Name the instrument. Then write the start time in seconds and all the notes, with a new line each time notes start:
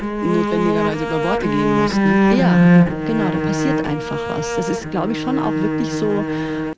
cello
0.00 G#3
0.92 A#3
1.42 G#3
1.92 G3
2.37 F3
2.89 D#3
3.84 A#3
4.83 D#3